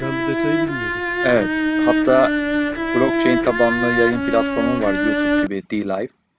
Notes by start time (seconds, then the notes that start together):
0.00 E4
0.67 F4
1.38 D#4
2.05 D4
2.75 E4
3.46 F4
4.13 C#4
4.84 D4